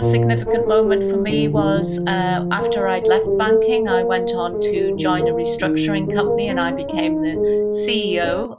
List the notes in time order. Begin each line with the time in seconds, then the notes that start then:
0.00 A#2
0.46 A#3
0.65 A3
0.84 G3
1.28 D3
1.53 D#3
1.73 F3
2.59 A#3
3.01 A3
3.25 G3
3.45 A3
3.87 A#3
4.52 G#3
4.74 G3
4.95 D#3
5.18 A#3
5.60 D#3
6.06 G#3
6.26 A#3
6.48 C4
6.69 C#4
6.88 D#4
7.34 G#3
8.23 C#4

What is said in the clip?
significant moment for me was uh, after I'd left banking, I went on to join a restructuring company and I became the CEO